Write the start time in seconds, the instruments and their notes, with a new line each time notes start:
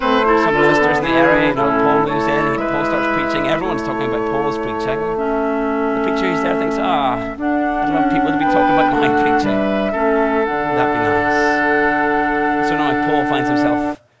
0.00 bassoon A3, clarinet C4, oboe B4, flute C5
0.24 clarinet E4, oboe A4
0.52 bassoon D3, clarinet F4, flute B4
0.79 clarinet B3
1.02 bassoon E3, clarinet E4, oboe G#4
1.28 clarinet D4
1.55 bassoon A2, clarinet C#4, oboe E4, flute A4
2.06 bassoon A3, clarinet E4, oboe A4, flute C#5
2.56 bassoon G#3, oboe B4, flute E5
3.60 bassoon A3, oboe A4, flute C#5
5.17 clarinet C#4, flute E5
7.36 bassoon D4, clarinet D4, flute F#5
7.87 bassoon C#4
8.40 bassoon B3, oboe B4, flute G5
8.91 bassoon A3, oboe F#4, flute F#5
9.41 bassoon G3, oboe B4, flute E5
9.92 bassoon A3, clarinet C#4, oboe A4
10.45 bassoon D3, clarinet D4, flute F#5
13.44 bassoon D4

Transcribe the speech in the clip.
Some ministers in the area, you know, Paul moves in, he, Paul starts preaching. Everyone's talking about Paul's preaching. And the preacher who's there thinks, ah, I'd love people to be talking about my preaching. Wouldn't that be nice? And so now Paul finds himself